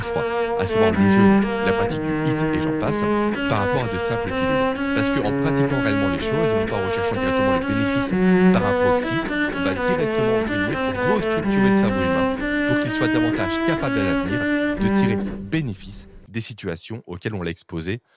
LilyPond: \new Staff \with { instrumentName = "cello" } { \time 4/4 \tempo 4 = 126 ais4. a8 g4 ais4 | dis2 gis4 cis'8 b8 | ais4 c'4 cis'4 cis4 | cis'4 a4 ais4 c'4 |
cis'4 fis4 b4 e'8 d'8 | cis'8 b8 a4 d'8 c'8 b8 a8 | g4 c'4 d'4 dis'4 | e'4 cis'4 d'4 g4 | }